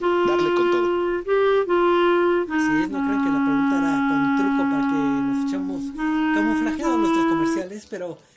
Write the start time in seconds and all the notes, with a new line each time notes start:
0.00 F4
1.25 G4
1.66 F4
2.46 D#4
2.89 C#4
5.95 D#4
6.80 E4